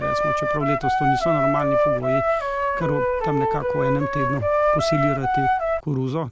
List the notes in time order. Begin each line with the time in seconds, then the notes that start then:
0.00 D5
0.59 E5
0.81 F#5
1.20 E5
1.59 D5
2.01 E5
2.40 C#5
2.80 B4
3.20 A4
3.61 B4
3.99 C#5
4.41 D5
4.79 E5
5.21 F#5
5.59 E5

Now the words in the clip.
recimo, čeprav letos to niso normalni pogoji, kar tam nekako v enem tednu posilirati koruzo.